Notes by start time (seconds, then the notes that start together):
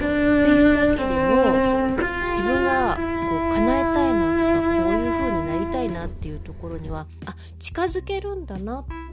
0.00 D4
0.97 C4
2.01 F4
2.96 E4